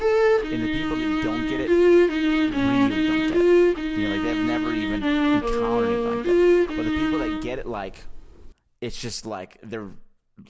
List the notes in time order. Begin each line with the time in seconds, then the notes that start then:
0.00 A4
0.43 D#4
1.67 F4
2.08 D#4
2.52 C#4
2.89 D#4
3.33 F4
3.76 D#4
5.01 D4
5.41 A#3
6.24 F4
6.69 D#4